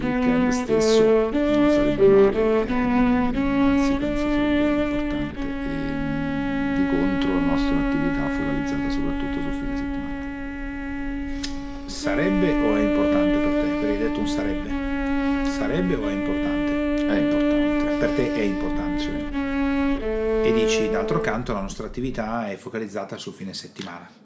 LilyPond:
\new Staff \with { instrumentName = "viola" } { \time 4/4 \tempo 4 = 90 b4 a4 d'4 g8 a8 | b4 cis'4 d'2 | cis'1~ | cis'1~ |
cis'2 d'2~ | d'2 cis'2 | d'1~ | d'4 cis'4 a2 | }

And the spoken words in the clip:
weekend stesso, non sarebbe male, eh, anzi penso sarebbe importante. E, mh, di contro la nostra attività focalizzata soprattutto sul fine settimana. Sarebbe o è importante per te? Perché hai detto un sarebbe. Sarebbe o è importante? È importante. Per te è importante. Sì, E dici, d'altro canto, la nostra attività è focalizzata sul fine settimana.